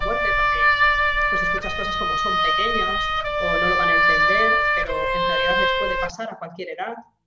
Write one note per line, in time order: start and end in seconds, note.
0.00 1.61 D5
1.61 3.24 D#5
3.24 4.86 D5
4.87 6.09 C5